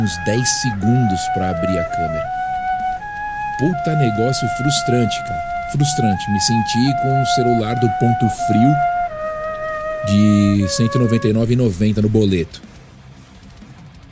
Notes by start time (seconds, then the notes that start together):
0.00 G#5
0.80 F#5
1.51 E5
1.88 F5
2.07 E5
2.24 F#5
2.99 G#5
3.72 F5
5.77 F#5
6.12 G#5
6.87 F5
7.62 F#5
8.36 F5
9.08 D#5
10.59 C#5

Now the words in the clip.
uns 10 segundos para abrir a câmera. Puta negócio frustrante, cara. Frustrante. Me senti com um celular do ponto frio de R$ 199,90 no boleto.